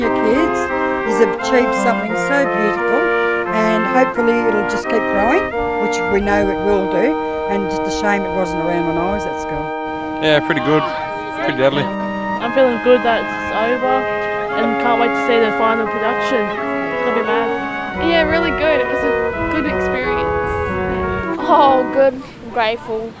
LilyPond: <<
  \new Staff \with { instrumentName = "trumpet" } { \time 4/4 \tempo 4 = 87 c''2 f''4. dis''8 | d''4 c''4 ais'4 dis''4 | f''4 g''2.~ | g''1~ |
g''4 ais''4 gis''2 | dis''4 f''2 dis''4 | e''4 fis''4. e''8 dis''4 | e''8 dis''8 cis''2 b'4 | }
  \new Staff \with { instrumentName = "trumpet" } { \time 4/4 g'8 gis'8 g'4 c''4 ais'8 a'8 | ais'4 a'4 f'4 g'4 | ais'1~ | ais'1~ |
ais'2 c''2~ | c''4 cis''2 c''4 | cis''2 b'8 ais'8 b'4~ | b'2~ b'8 ais'8 fis'4 | }
  \new Staff \with { instrumentName = "saxophone" } { \time 4/4 dis'8 f'8 dis'8 d'8 c'4 f'4~ | f'4. c'8 d'4 dis'4 | d'4 dis'2.~ | dis'1~ |
dis'1 | gis'1~ | gis'4 cis'4 fis'2 | e'8 fis'8 gis'4 fis'8. e'16 dis'4 | }
  \new Staff \with { instrumentName = "bassoon" } { \time 4/4 c4 c'8 ais8 a8 g8 f4 | ais4 f4 ais,4 c'4 | ais4 dis2.~ | dis2. dis'4~ |
dis'4 g4 gis2~ | gis4 cis'2 gis4 | cis'8 b8 ais8 gis8 fis4 b8 ais8 | gis8 fis8 e4 fis4 b,4 | }
>>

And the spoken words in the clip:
you, kids. You've achieved something so beautiful, and hopefully it'll just keep growing, which we know it will do. And just a shame it wasn't around when I was at school. Yeah, pretty good. Pretty deadly. I'm feeling good that it's over and can't wait to see the final production. I'll be mad. Yeah, really good. It was a good experience. Yeah. Oh, good. I'm grateful.